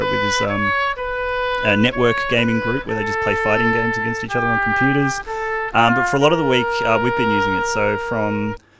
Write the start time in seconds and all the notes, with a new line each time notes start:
0.00 B4
0.48 C#5
0.96 B4
1.91 C#5
2.36 B4
2.88 A4
4.28 G4
5.26 A4
5.72 F4
6.20 A#4